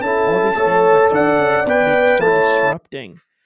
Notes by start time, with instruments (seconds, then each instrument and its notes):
0.00 tuba C#4, trombone E4, horn A4, trumpet A5
0.54 tuba A3, trombone A4, horn C#5
1.10 tuba D4, horn D5, trumpet F#5
1.38 tuba C#4
1.65 tuba B3, trombone B4, trumpet G5
2.19 tuba A3, trombone E4, horn C#5, trumpet A5